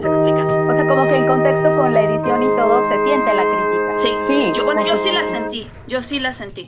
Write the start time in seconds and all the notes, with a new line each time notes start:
0.00 D#3 D#4 G4 D#5
2.22 G#3 G#4 C5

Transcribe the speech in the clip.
se explican. O sea, como que en contexto con la edición y todo se siente la crítica. Sí, sí. Yo, bueno, yo sí la sentí, yo sí la sentí.